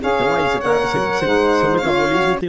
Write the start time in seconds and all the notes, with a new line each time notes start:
0.00 C#4 G#4 C#5 F5
0.60 A#3 A#4 F#5
0.94 F#3
1.20 G#3 D#4 C5
1.77 C#4 F4 C#5 F5
2.09 F#4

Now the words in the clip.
Então aí, você tá, você- você- seu metabolismo tem